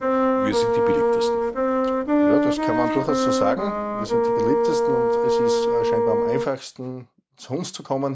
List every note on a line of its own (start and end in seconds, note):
0.00 0.51 C4
0.51 1.53 A#3
1.54 2.05 C4
2.06 2.57 D4
2.57 3.06 D#4
3.06 3.56 C4
3.56 4.07 G#3
4.08 6.46 A#3